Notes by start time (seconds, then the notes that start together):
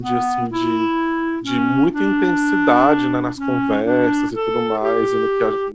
0.00 B3
0.49 E4
1.42 C#4
1.91 D4
3.36 C#4
3.83 D4
4.32 A4
4.81 G4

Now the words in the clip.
dia assim de, de muita intensidade né, nas conversas e tudo mais, e no que a,